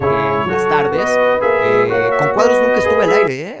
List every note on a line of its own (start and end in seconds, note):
0.00 0.44 C#3
0.00 0.48 E4
0.00 0.47 G#4
0.00 0.94 C#5
0.44 0.91 F#3
0.44 1.40 F#4
0.44 0.94 A4
0.91 1.38 B3
0.91 1.88 B4
0.91 1.41 D#5
1.40 1.63 A#3
1.40 1.87 G#4
1.40 1.88 E5
1.63 1.87 G#3
1.88 2.35 A#3
1.88 2.83 F#4
1.88 2.34 C#5
1.88 2.10 F#5
2.10 2.34 E5
2.34 2.82 B3
2.34 3.28 B4
2.34 3.06 D#5
2.83 3.05 A#3
2.83 3.28 G#4
3.05 3.28 G#3
3.05 3.28 E5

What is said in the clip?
en las tardes. eh, con cuadros nunca estuve al aire, ¿eh?